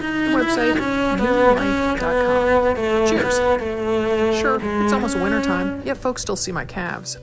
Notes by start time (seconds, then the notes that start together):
0.00 D#4
0.39 E4
0.57 D#4
0.79 C#4
1.18 B3
1.57 C#4
1.98 B3
2.76 A3
3.23 B3
3.59 A3
4.62 G#3
5.01 C#4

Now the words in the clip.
the website nuunlife.com. Cheers! Sure, it's almost wintertime, yet folks still see my calves.